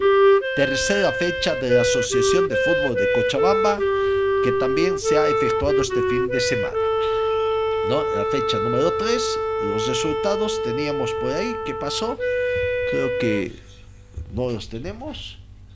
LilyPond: \new Staff \with { instrumentName = "clarinet" } { \time 4/4 \tempo 4 = 143 g'4 c''2. | b'4 g'4 c''4 b'4 | a'4 g'2. | a'4. g'8 fis'4 b'4 |
a'1~ | a'1~ | a'1~ | a'4 b'2. | }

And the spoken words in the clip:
tercera fecha de la Asociación de Fútbol de Cochabamba, que también se ha efectuado este fin de semana. ¿No? La fecha número 3, los resultados teníamos por ahí, ¿qué pasó? Creo que no los tenemos.